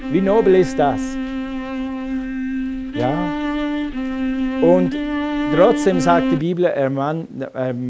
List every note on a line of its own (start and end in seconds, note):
0.00 2.93 C4
2.93 3.91 D4
3.93 4.91 C4
4.91 5.89 D4
5.89 6.38 C4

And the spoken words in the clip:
Wie nobel ist das? Ja. Und trotzdem sagt die Bibel, er, Mann, er